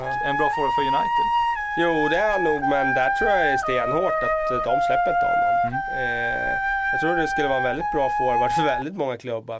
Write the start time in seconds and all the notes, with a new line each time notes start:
0.00 G#5
0.52 A#5
1.55 G#5
2.61 G5
3.63 D#5
4.67 F5
5.70 G5
7.79 G#5